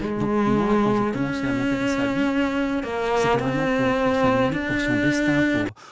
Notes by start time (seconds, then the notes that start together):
0.00 G#3
1.13 C#4
2.83 A#3
3.39 C4
4.52 D4